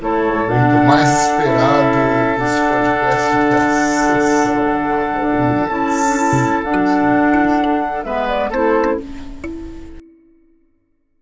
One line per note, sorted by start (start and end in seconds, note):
0.00 0.47 A3
0.00 0.47 E4
0.00 8.05 A4
0.00 0.49 C#5
0.47 1.41 D4
0.47 1.43 D4
0.47 1.44 F#5
1.43 2.38 C#4
1.43 2.37 E4
1.43 2.38 E5
2.37 5.68 D4
2.37 3.32 D4
2.37 5.67 F#5
3.32 5.20 D3
5.20 5.68 D4
5.67 6.63 C#4
5.67 6.04 E4
5.67 6.62 A5
6.07 6.17 D4
6.17 6.64 E4
6.63 8.04 D4
6.63 8.05 D4
6.63 8.04 F#5
8.04 8.50 G#3
8.04 8.52 B3
8.04 8.49 B4
8.04 8.27 E5
8.28 8.51 D5
8.49 8.97 A3
8.49 9.00 E4
8.49 8.97 A4
8.49 8.99 C5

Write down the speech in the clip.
o momento mais esperado desse podcast, que é a sessão Abobrinhas.